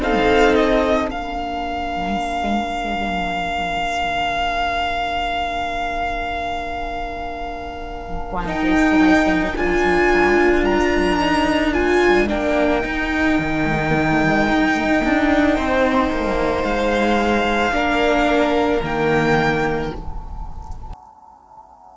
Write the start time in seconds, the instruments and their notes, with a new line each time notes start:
0.00 cello C4, viola D#4, violin A4 F5
0.55 violin D#5
1.07 cello A#3, viola D4, violin A#4 F5
8.45 cello D#4, viola D#4, violin G5
9.55 cello D4, viola F4, violin G#5
10.64 violin A#5
11.19 viola D#4
11.73 viola F4, violin G#5
12.27 cello A#3, viola D4, violin G5
12.80 viola D#4, cello D#4
13.38 cello D#3
14.47 cello D#4
15.03 cello D4
15.55 cello C4, violin C5
16.11 cello A#3
16.63 cello G#3, violin F5
17.71 cello A#3, viola D4, violin A#4
18.82 cello D#3, viola A#3, violin G5